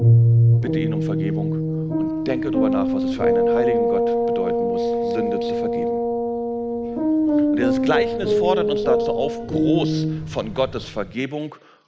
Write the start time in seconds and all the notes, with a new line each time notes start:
0.00 A#2
0.64 D#3
1.90 D#4
2.53 C4
3.20 A#3
6.96 D#4
7.27 D4
7.60 C4
7.91 A#3
8.24 G#3
8.84 A#3
9.50 D#3